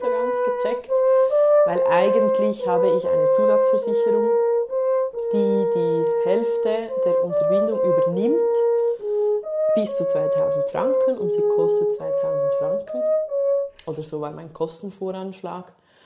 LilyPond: \new Staff \with { instrumentName = "horn" } { \time 4/4 \tempo 4 = 140 b'2 c''4 d''4 | c''2 b'4 c''4~ | c''4 ais'2 c''4 | ais'1 |
c''4 d''4 c''4 ais'4~ | ais'4 gis'4 dis''4 cis''4~ | cis''4 c''4 gis'2 | cis''2 dis''4 cis''4 | }